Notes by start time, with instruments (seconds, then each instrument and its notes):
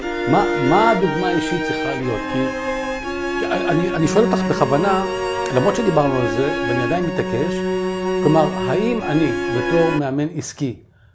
0.00 cello D4, viola F4, violin A#4 F5
0.98 viola D#4, cello D#4, violin G5
2.01 cello C4, violin C5 G#5
3.02 cello C#4, viola F4, violin C#5
3.98 cello F#3, viola F#4, violin A#5
4.54 cello G#3
5.00 cello A#3
5.51 cello B3
5.76 cello A#3
6.00 cello C#4, viola F4, violin G#5
7.00 cello F#3, viola F#4, violin A#5
9.00 cello C#4, viola F4, violin G#5
9.53 violin B4